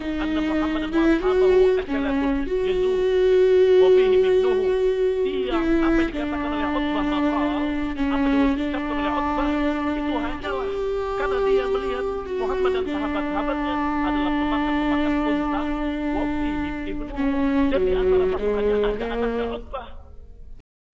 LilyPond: \new Staff \with { instrumentName = "viola" } { \time 4/4 \tempo 4 = 98 dis'4. e'8 fis'4 cis'4 | fis'1~ | fis'4 e'4 d'2~ | d'4 cis'4 d'2~ |
d'4 g'2. | fis'4 d'2.~ | d'1 | cis'4 fis4 gis4 ais4 | }